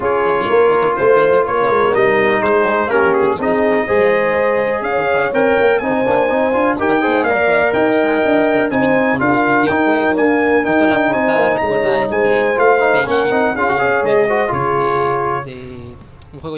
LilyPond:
<<
  \new Staff \with { instrumentName = "trumpet" } { \time 4/4 \tempo 4 = 124 cis''2 c''4 cis''4 | dis''4 c''4 ais'8 gis'8 dis''4~ | dis''2 f''4 g''4 | gis''2 g''4 f''4 |
g''2 gis''4 f''4 | g''4 gis''4 g''4 gis''4 | ais''4 gis''4 f''4 fis''4 | f''4 dis''4 cis''2 | }
  \new Staff \with { instrumentName = "horn" } { \time 4/4 gis'4 ais'4 c''4 ais'4~ | ais'4 gis'4 g'4 gis'4 | c''2 cis''2 | c''2 ais'8 c''8 d''4 |
dis''2 c''4 ais'4~ | ais'2. c''4 | cis''4 c''2 ais'4 | gis'8 cis''4 c''8 gis'2 | }
  \new Staff \with { instrumentName = "trombone" } { \time 4/4 f'1 | dis'2 cis'4 dis'4 | gis'2. ais'4 | dis'8 d'8 dis'8 f'8 g'8 gis'8 ais'4~ |
ais'2 dis'4 f'4 | dis'4 ais4 dis'2~ | dis'2 f'8 dis'8 cis'8 dis'8 | f'16 fis'16 gis'4 fis'8 f'2 | }
  \new Staff \with { instrumentName = "tuba" } { \time 4/4 cis'4 ais4 a4 ais8 gis8 | g4 gis4 ais4 c'4 | gis2 cis'4 c'8 ais8 | c'8 ais8 c'8 d'8 dis'4 ais4 |
dis'4 d'4 c'4 d'4 | dis'4 d'4 dis'8 d'8 c'8 ais8 | gis8 g8 gis4 a4 ais8 c'8 | cis'4 gis4 cis2 | }
>>